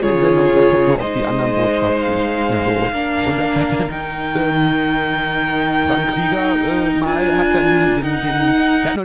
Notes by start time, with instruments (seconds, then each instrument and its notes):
0.00 cello C#3, viola F4, violin G#4 C#5
0.99 cello G#3, viola D#4, violin C5 D#5
2.00 violin F5
2.92 cello A#3, viola D4, violin A#4
3.88 cello D#3, viola D#4, violin G5
6.10 cello D#4
7.04 cello D4, viola F4, violin G#5
8.01 cello D#4, viola D#4, violin F#5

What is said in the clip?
in den Sendungen gesagt, guck mal auf die anderen Botschaften. Ja. So und das hat dann ähm, Frank Krieger äh, mal hat dann den, den, der hat noch